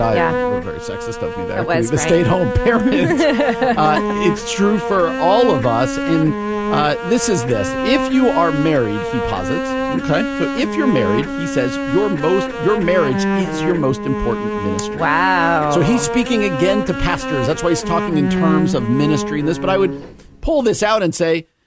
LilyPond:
\new Staff \with { instrumentName = "cello" } { \time 4/4 \tempo 4 = 96 b4 ais2 b4~ | b4 ais4 gis4 ais4 | c'4 cis'4 gis4 ais4 | c'4 cis'4 ais4 c'4 |
cis'4 gis4 cis'4. c'8 | ais8 gis8 g8 dis8 gis2 | cis'4 ais4 c'4 cis'8 c'8 | ais8 gis8 fis4 gis4 cis4 | }